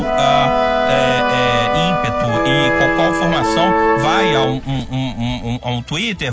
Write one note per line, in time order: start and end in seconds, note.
0.00 2.27 G#3
0.00 2.29 B3
0.00 2.26 B4
0.00 1.14 E5
1.17 3.43 D5
2.27 3.41 E3
2.27 4.56 E4
2.27 3.40 G#4
3.40 4.54 A3
3.40 4.53 A4
3.40 4.56 C#5